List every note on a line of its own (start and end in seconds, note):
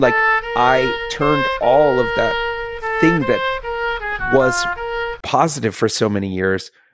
0.02 0.41 A4
0.41 1.20 A#4
1.20 1.60 C5
1.61 2.81 A#4
2.81 3.20 A4
3.20 3.60 C5
3.63 4.00 A#4
4.00 4.19 G#4
4.19 4.39 F#4
4.39 4.75 F4
4.75 5.15 A#4